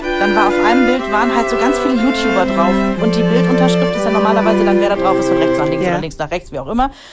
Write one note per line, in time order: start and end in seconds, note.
0.00 0.96 D4
0.00 0.97 F4
0.00 0.99 B4
0.00 0.49 G5
0.49 0.99 F5
0.96 1.45 C4
0.96 1.96 G4
0.96 3.92 C5
0.96 1.95 E5
1.48 1.97 B3
1.95 2.45 A3
1.95 2.96 C4
1.95 2.44 F5
2.45 2.94 G3
2.45 2.95 E5
2.96 3.94 F3
2.96 3.94 A4
2.96 4.95 D5
3.92 4.92 G3
3.92 4.42 G4
3.92 4.91 B4
4.42 4.91 F4
4.93 5.93 C3
4.93 5.94 E4
4.93 5.91 G4
4.93 5.93 C5